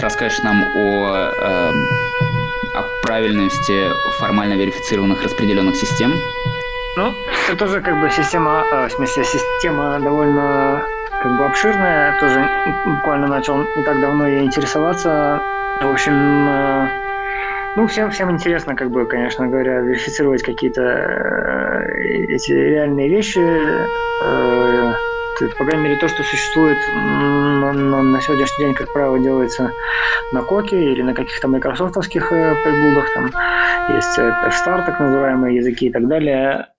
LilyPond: \new Staff \with { instrumentName = "oboe" } { \time 4/4 \tempo 4 = 54 gis'4 b'2 cis''4 | b'2. g'8 a'8 | b'4 a'4 g'2 | a'4 g'2.~ |
g'4 a'2.~ | a'4 ais'2 gis'4~ | gis'4 cis''4 ais'2~ | ais'4 a'4 f'2 | }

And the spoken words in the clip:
расскажешь нам о э, о правильности формально верифицированных распределенных систем? Ну, это тоже как бы система, э, в смысле, система довольно как бы обширная. Тоже буквально начал не так давно ей интересоваться. В общем, э, ну, всем, всем интересно, как бы, конечно говоря, верифицировать какие-то э, эти реальные вещи по крайней мере, то, что существует на, сегодняшний день, как правило, делается на Коке или на каких-то майкрософтовских э, приблудах, там есть F-Star, так называемые языки и так далее.